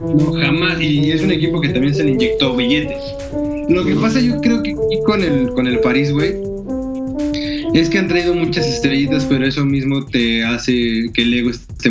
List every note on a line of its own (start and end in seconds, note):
0.00 0.94 E3
0.96 1.41 D#3
1.41 1.65 E3
1.66 1.90 F#3
1.93 2.15 G3
2.15 2.39 A3
2.40 2.83 B3
2.83 3.31 C#4
3.32 3.79 D4
3.82 4.29 D3
4.29 4.76 D4
4.76 5.24 A3
5.25 5.71 B3
5.71 6.16 A3
6.16 6.64 G3
6.67 7.14 C4
7.14 7.62 D4
7.63 8.10 E4
8.10 8.55 F4
8.55 9.03 A#3
9.06 9.51 C4